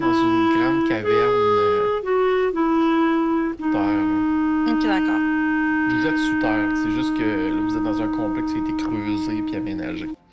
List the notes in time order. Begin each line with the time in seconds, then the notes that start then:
0.00 E4
1.02 G#4
2.02 F#4
2.52 E4
3.58 D#4